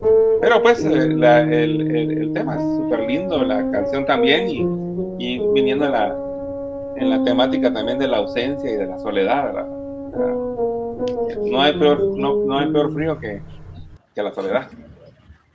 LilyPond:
\new Staff \with { instrumentName = "tuba" } { \time 4/4 \tempo 4 = 148 a4 ais4 dis2~ | dis2~ dis16 dis'4 cis'8.~ | cis'16 c'4 cis'4 ais4 f8.~ | f16 fis4 gis4 cis'4.~ cis'16~ |
cis'4~ cis'16 c'2 cis'8.~ | cis'1~ | cis'4 b4 ais4 b8 ais8 | gis8 fis8 f8 g8 gis4 dis4 | }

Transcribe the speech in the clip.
pero pues eh, la, el, el, el, tema es súper lindo, la canción también, y, y, viniendo en la, en la temática también de la ausencia y de la soledad, ¿verdad? O sea, no, hay peor, no, no hay peor frío que, que la soledad.